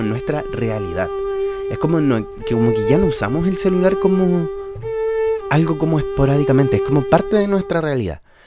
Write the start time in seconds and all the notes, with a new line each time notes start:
0.00 G4
2.41 A4
3.16 G4
4.82 A4
5.39 G4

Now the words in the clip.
en nuestra realidad. Es como, no, que, como que ya no usamos el celular como algo como esporádicamente, es como parte de nuestra realidad.